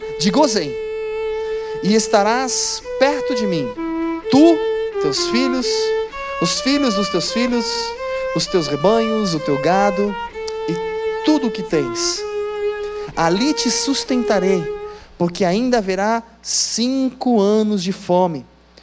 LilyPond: \new Staff \with { instrumentName = "violin" } { \time 4/4 \tempo 4 = 128 a'1~ | a'2 b'2 | e'4 a'4. g'8 f'4 | a'4 cis''4 d''4. c''8 |
ais'4 c''4 d''2 | c''4. ais'8 a'2~ | a'4 f'4 gis'2 | ais'2 gis'2 | }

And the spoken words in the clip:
de Gozém, e estarás perto de mim, tu, teus filhos, os filhos dos teus filhos, os teus rebanhos, o teu gado e tudo o que tens. Ali te sustentarei, porque ainda haverá cinco anos de fome,